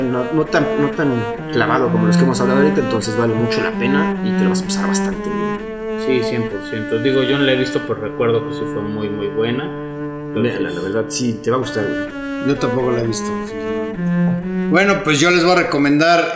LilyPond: \new Staff \with { instrumentName = "cello" } { \time 4/4 \tempo 4 = 129 ais4 a4 ais4 dis4 | f4 g4 c'8 b8 a4 | g4 fis4 g4 gis4 | a2 d'2~ |
d'4 d2.~ | d1~ | d4 d'4 cis'4 b8 a8 | gis4 a4 f4 fis4 | }